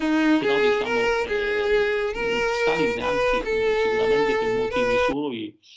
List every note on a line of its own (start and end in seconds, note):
0.00 0.42 D#4
0.42 0.84 G#4
0.84 1.27 A#4
1.28 2.13 G#4
2.13 2.99 A#4
3.00 3.43 B4
3.45 4.70 A4
4.70 5.13 B4